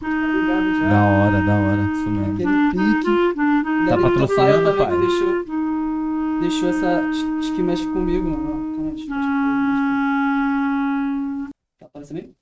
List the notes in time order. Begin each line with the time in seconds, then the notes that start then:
0.01 D#4
2.42 D4
2.74 D#4
3.03 F4
3.34 D4
3.62 D#4
3.92 F4
4.26 G4
4.86 F4
5.44 D#4
9.07 C#4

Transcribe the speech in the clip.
Tá ligado já. Da hora, da hora. Isso mesmo. Naquele pique. E Tá da patrocinando, também, pai? que deixou, deixou essa que mexe comigo, mano. Ó, calma aí, acho que pode mostrar aqui. Tá aparecendo aí?